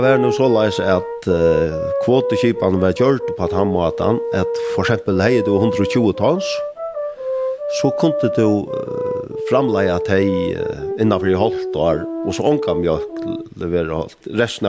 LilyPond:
\new Staff \with { instrumentName = "horn" } { \time 4/4 \tempo 4 = 142 gis'4 ais'2 b'4 | cis''4 b'4 ais'8 cis''8 b'8 ais'8 | gis'4 ais'2. | b'2~ b'8 c''8 d''4 |
e''8 d''8 c''4 d''2~ | d''8 c''8 b'4 a'2 | b'4 a'8 g'8 fis'2 | e'4. a'4 gis'8 e'4 | }